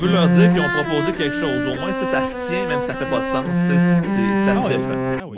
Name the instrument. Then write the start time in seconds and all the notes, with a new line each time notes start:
cello
0.03 F3
0.58 F4
0.84 E4
1.16 D4
1.76 C4
2.31 B3
2.92 C4
3.45 F3
4.05 G3
4.60 C3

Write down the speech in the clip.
peut leur dire qu'ils ont proposé quelque chose. Au moins, tu sais, ça se tient, même si ça fait pas de sens. tu sais, c'est- Ça Ah se oui. défend. Ah oui.